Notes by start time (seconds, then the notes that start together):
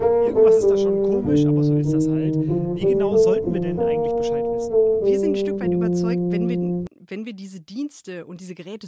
0.00 A#3
0.34 A3
0.61 G3
1.24 D3
1.84 D#3
2.49 F3
2.81 G3
3.11 A3
3.45 F3
3.77 A#3
4.70 A3
5.01 G3
5.61 F3